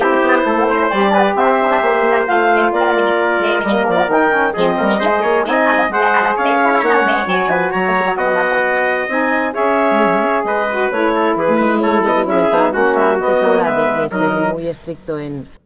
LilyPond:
<<
  \new Staff \with { instrumentName = "clarinet" } { \time 4/4 \tempo 4 = 132 c''2 d''4 e''4~ | e''4 f''4 d''2 | dis''8 d''8 g''4 dis''2 | gis''4 fis''4 f''4 fis''4 |
gis''4 ais''4 fis''2 | gis''4 e''2 dis''4 | cis''4 b'4 cis''8 dis''8 e''4 | fis''8 e''8 dis''4 e''4 dis''4 | }
  \new Staff \with { instrumentName = "trumpet" } { \time 4/4 g'4 a'8 c''4 b'8 c''4~ | c''2 ais'2~ | ais'2 gis'8 ais'8 c''8 cis''8 | dis''4 c''4 cis''2~ |
cis''8 b'8 cis''4 dis''2~ | dis''4 cis''2 b'4~ | b'8 a'8 gis'8 b'8 a'4 gis'4 | fis'2 b'4 ais'4 | }
  \new Staff \with { instrumentName = "saxophone" } { \time 4/4 e'2 g'2~ | g'4 f'2. | ais4 dis'8 cis'8 c'4 gis'4 | dis'4 gis'2 cis'4 |
fis'1 | dis'4 gis'2~ gis'8 fis'8 | e'2.~ e'8 dis'8 | cis'4 b2 dis'4 | }
  \new Staff \with { instrumentName = "bassoon" } { \time 4/4 c'8 b8 a4 g4 c'4 | ais4 a4 ais4. gis8 | g8 f8 dis4 f8 g8 gis8 ais8 | c'4 gis4 cis'4 ais8 gis8 |
fis8 f8 fis4 b2 | c'4 cis'2 gis4 | a4 e8 gis8 a8 b8 cis'8 b8 | ais4 b8 ais8 gis4 fis4 | }
>>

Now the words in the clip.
los que está muy recomendada esta vacuna porque tiene una alta incidencia de, meningococo. Y este niño se fue a, los, a las seis semanas, al mes y medio, con su vacuna puesta. Y lo que comentábamos antes ahora de, de, ser muy estricto en